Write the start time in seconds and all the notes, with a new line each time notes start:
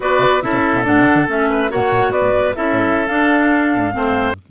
0.00 B3 F#4 B4 D5
0.41 C#4 E4 A4 E5
0.83 D4 F#5
1.28 A3 C#4 E5
1.49 B4
1.69 A#3 F#4 C#5 F#5
2.11 B3 B4 D5
2.55 C#4 E4 A4 E5
3.06 D4 F5
3.91 A3 C4 C5